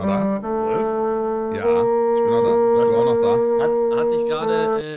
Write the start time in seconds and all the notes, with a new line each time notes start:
0.00 G3
0.41 A3
1.61 A#3
4.39 A3